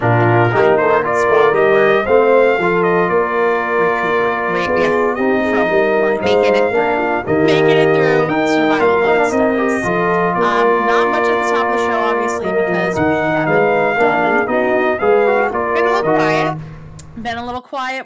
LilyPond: <<
  \new Staff \with { instrumentName = "trumpet" } { \time 4/4 \tempo 4 = 116 ais'4. c''8 d''4 dis''4 | f''4. dis''8 d''2~ | d''2 dis''2 | f''2 dis''2 |
g''4 f''4 dis''2 | d''1 | dis''4 fis''4 f''2 | dis''4 f''4 d''4 dis''4 | }
  \new Staff \with { instrumentName = "horn" } { \time 4/4 f'4 g'8 a'8 ais'2 | c''4 a'4 ais'2~ | ais'4 gis'4 g'8 gis'8 ais'4 | c''4 ais'8 f'8 g'2 |
ais'2. a'4 | ais'1~ | ais'2 b'4 ais'8 gis'8 | fis'4 b'4 ais'2 | }
  \new Staff \with { instrumentName = "trombone" } { \time 4/4 d'4 dis'4 f'4 g'4 | c'4 f'2.~ | f'2 dis'2~ | dis'4 d'4 ais2 |
dis'4 f'8 dis'16 d'16 dis'8 g'8 f'4~ | f'1 | ais4 dis'2 d'4 | dis'4 gis'8 fis'8 f'4 fis'4 | }
  \new Staff \with { instrumentName = "tuba" } { \time 4/4 ais,4 ais4. a8 g4 | a4 f4 ais2~ | ais4 b4 c'4 g4 | gis4 ais4 dis2 |
dis'4 ais4 c'4 f4 | ais1 | fis8 f8 dis4 gis4 ais4 | b4 gis4 ais4 dis4 | }
>>